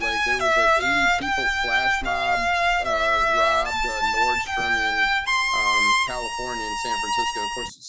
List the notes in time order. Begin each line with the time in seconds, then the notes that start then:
0.00 G#5
0.39 E5
0.80 F5
1.21 G5
2.05 F5
2.84 E5
3.64 A5
4.46 G5
5.26 C6
6.07 A#5